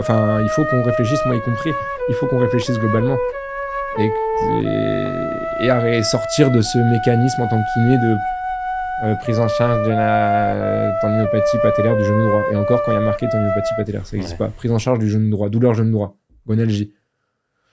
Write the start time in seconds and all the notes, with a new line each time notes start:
0.00 D#5
1.31 C#5
1.98 B4
2.65 C#5
2.98 B4
3.32 C#5
3.95 A4
4.63 E5
6.62 F#5
9.24 D5
9.88 F5
10.58 E5
11.23 D5
11.88 C5
12.52 D5
13.20 E5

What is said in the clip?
Enfin, il faut qu'on réfléchisse, moi y compris. Il faut qu'on réfléchisse globalement. Et, et, sortir de ce mécanisme en tant que kiné de euh, prise en charge de la tendinopathie patellaire du genou droit. Et encore, quand il y a marqué tendinopathie patellaire, ça n'existe Ouais. pas. Prise en charge du genou droit, douleur genou droit, gonalgie.